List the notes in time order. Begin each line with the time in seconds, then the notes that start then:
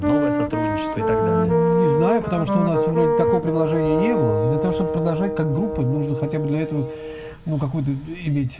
0.00 D4
0.50 D#4
0.98 A3
1.47 A#3
2.21 G#3
2.45 G3
2.71 D#3
2.92 A#3
3.41 D#3